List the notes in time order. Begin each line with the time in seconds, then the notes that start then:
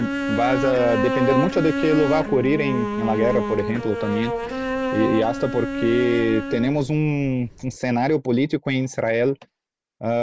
0.00 C#4
0.76 C4
1.49 C#4
2.25 G#3
3.77 A#3
4.49 C4
5.24 C#4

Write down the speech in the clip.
vas a depender mucho de que lo va a ocurrir en, en la guerra, por ejemplo, también. Y, y porque tenemos un, un político en Israel